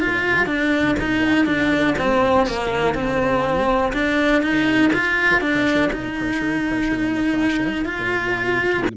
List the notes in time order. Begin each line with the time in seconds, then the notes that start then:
0.00 F4
0.46 D4
0.99 D#4
1.45 D4
1.98 C4
2.47 A#3
2.94 C4
3.93 D4
4.42 D#4
4.93 F4
5.41 D4
5.92 D#4
7.85 F4